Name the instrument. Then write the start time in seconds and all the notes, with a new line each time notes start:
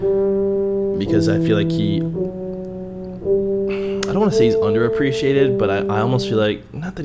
tuba
0.00 G3
1.06 E3
2.14 F#3
3.24 G3
4.30 A3
5.35 G3